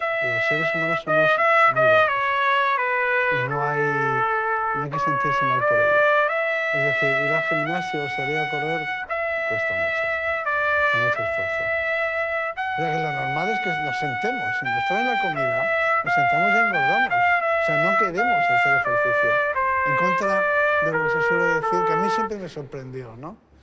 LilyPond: \new Staff \with { instrumentName = "trumpet" } { \time 4/4 \tempo 4 = 86 e''4. dis''8 e''8 dis''8 cis''4 | b'4 a'2 cis''4 | d''4 e''2 fis''4~ | fis''4 e''2 d''4 |
e''2 fis''2~ | fis''4 g''4 e''4 f''4 | g''8 f''8 e''4 f''4 d''4 | c''4 d''4 ais'4 a'4 | }